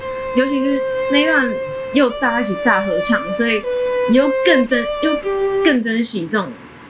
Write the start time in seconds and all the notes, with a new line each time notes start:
0.00 C5
2.09 D5
3.63 B4
4.14 C5
4.70 D5
5.22 G4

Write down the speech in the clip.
尤其是那一段。又大家一起大合唱，所以你又更珍又更珍惜这种